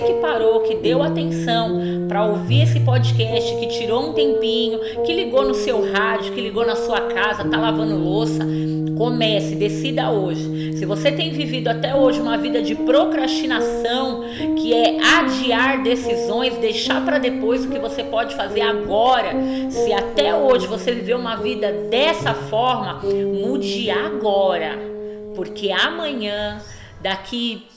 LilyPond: \new Staff \with { instrumentName = "tuba" } { \time 4/4 \tempo 4 = 73 ais8 a8 e4 f4 ais,4 | ais4 a4 ais8 gis8 g4 | ais4 dis2.~ | dis2~ dis8 d'4 dis'8~ |
dis'8 ais4 dis'4 c'4 ais8~ | ais8 c'4 cis'4 gis8 cis'8 c'8 | ais8 gis8 fis4 gis4 cis4 | g4 gis2. | }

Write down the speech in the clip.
que parou, que deu atenção para ouvir esse podcast, que tirou um tempinho, que ligou no seu rádio, que ligou na sua casa, tá lavando louça, Comece, decida hoje. Se você tem vivido até hoje uma vida de procrastinação, que é adiar decisões, deixar para depois o que você pode fazer agora. Se até hoje você viveu uma vida dessa forma, mude agora. Porque amanhã, daqui